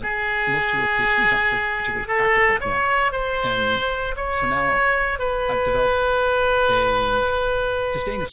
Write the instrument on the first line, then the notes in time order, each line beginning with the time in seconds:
oboe
0.02 G#4
2.07 A4
2.60 C#5
3.11 C5
4.16 C#5
5.18 B4